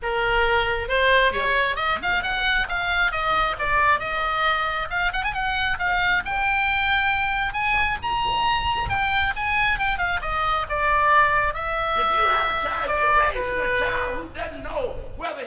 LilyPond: \new Staff \with { instrumentName = "oboe" } { \time 4/4 \tempo 4 = 135 ais'2 c''4 cis''4 | dis''8 f''8 fis''4 f''4 dis''4 | d''4 dis''2 f''8 fis''16 gis''16 | fis''4 f''4 g''2~ |
g''4 gis''4 ais''2 | g''4 gis''4 g''8 f''8 dis''4 | d''2 e''2~ | e''4 d''4 b'2 | }